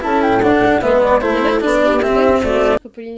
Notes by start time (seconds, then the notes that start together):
0.00 C#4 E4 A4 A5
0.22 G5
0.41 D4 F#5
0.81 G#3 B3 B4 E5
1.02 D5
1.20 A3 E4 A4 C5
1.60 B3 D4 D5
1.84 G4
2.02 C4 E5
2.42 A3 F#4 D5